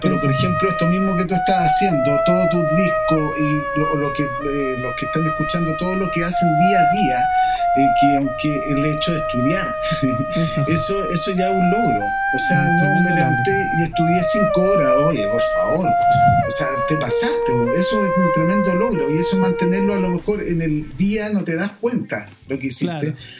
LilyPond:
\new Staff \with { instrumentName = "flute" } { \time 4/4 \tempo 4 = 95 dis''2 fis''4 e''4 | dis''4 cis''2 dis''4~ | dis''2 f''4 fis''4 | f''4 dis''2.~ |
dis''2 f''4 g''4~ | g''2 f''8 dis''8 d''4 | dis''4 f''4 cis''4 ais'4 | c''2 ais'2 | }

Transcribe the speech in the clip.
pero Eso. por ejemplo esto mismo que tú estás haciendo, todos tus discos y lo, lo que eh, los que están escuchando, todo lo que hacen día a día, eh, que aunque el hecho de estudiar, Eso. eso, eso ya es un logro. O sea, Un no tremendo me levanté y estudié cinco horas, oye, por favor, o sea, te pasaste, eso es un tremendo logro y eso mantenerlo a lo mejor en el día no te das cuenta lo que hiciste, Claro.